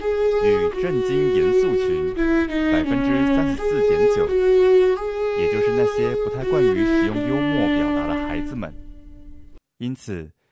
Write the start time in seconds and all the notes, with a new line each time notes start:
0.00 G#4
0.72 F#4
2.16 E4
2.49 D#4
2.84 C#4
3.58 G#4
4.28 F#4
4.96 G#4
6.42 F#4
6.75 E4
7.12 D4